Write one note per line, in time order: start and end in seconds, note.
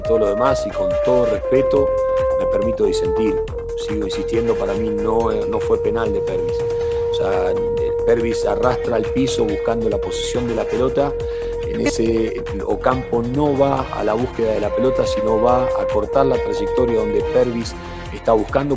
0.00 0.70 D#5
0.73 1.41 D5
1.41 2.79 C5
2.79 3.49 A4
3.51 14.68 A#4
14.68 16.07 C5
16.07 17.46 A#4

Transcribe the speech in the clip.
todo lo demás, y con todo respeto me permito disentir. Sigo insistiendo, para mí no, no fue penal de Pervis. O sea, Pervis arrastra al piso buscando la posición de la pelota. En ese Ocampo no va a la búsqueda de la pelota, sino va a cortar la trayectoria donde Pervis está buscando,